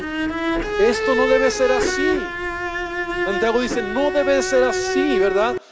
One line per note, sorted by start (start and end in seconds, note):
0.00 0.29 D#4
0.29 0.60 E4
0.62 0.93 G#4
0.93 1.51 A4
1.51 1.82 G#4
1.87 2.15 F#4
2.15 3.70 F4
3.73 5.58 F#4